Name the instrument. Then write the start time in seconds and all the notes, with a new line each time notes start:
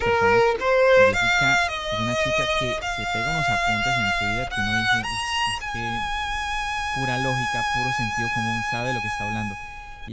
violin
0.00 A#4
0.60 C5
1.13 F5
1.68 D#5
2.81 F5
4.50 F#5
5.03 A#5
5.60 G#5